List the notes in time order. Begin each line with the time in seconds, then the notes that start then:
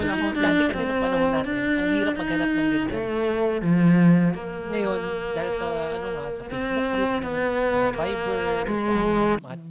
0.00 D#4
0.35 D4
0.73 C4
1.44 D4
2.15 D#4
2.90 A3
3.61 F3
4.34 A#3
6.50 C4
7.22 B3
7.94 A#3
8.66 G#3